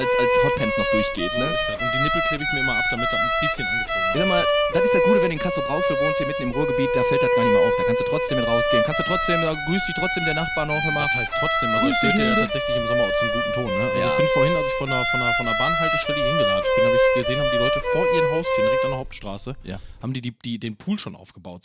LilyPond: \new Staff \with { instrumentName = "violin" } { \time 4/4 \tempo 4 = 101 b'4 cis''4 dis''4 e''4 | fis''4 e''4 fis''8 e''8 d''4 | b'4 cis''2 b'4~ | b'2 d''4 e''4 |
fis''2 g''4 e''4 | f''8 e''8 d''2 c''4~ | c''4 f''4 e''4 d''4 | c''4 d''4 b'4 c''4 | }